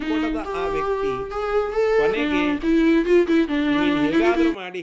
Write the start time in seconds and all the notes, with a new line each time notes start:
0.00 D#4
0.44 G4
1.30 G#4
1.72 A4
2.15 D4
2.62 E4
3.05 F4
3.27 E4
3.48 D4
4.12 E4
4.22 F4
4.34 E4